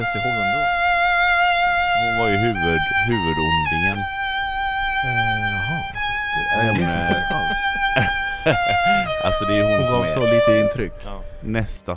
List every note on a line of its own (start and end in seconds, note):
0.00 2.53 F5
2.53 3.10 G5
3.11 3.65 A#5
3.65 3.93 G#5
3.94 5.93 G5
5.94 6.79 G#5
6.80 8.50 G5
8.51 9.06 F5
9.06 10.19 D#5
10.20 10.76 D5